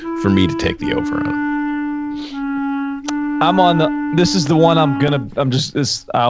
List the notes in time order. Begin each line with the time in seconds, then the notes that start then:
0.00 E4
0.79 D4
2.28 C#4
3.02 D4
4.51 C#4